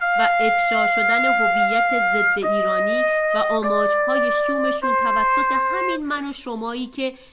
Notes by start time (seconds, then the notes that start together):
0.00 F5
2.42 D#5
3.63 D5
4.82 C5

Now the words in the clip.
و افشا شدن هویت ضد ایرانی و آماجهای شومشون توسط همین من و شمایی که